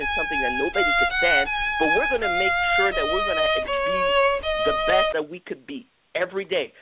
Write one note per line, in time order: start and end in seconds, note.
0.00 0.73 G#5
0.74 1.10 F5
1.10 1.45 F#5
1.45 2.18 G#5
2.21 2.91 F5
2.91 3.64 D#5
3.67 4.40 C#5
4.43 5.13 D#5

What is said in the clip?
is something that nobody could stand, but we're going to make sure that we're going to be the best that we could be every day.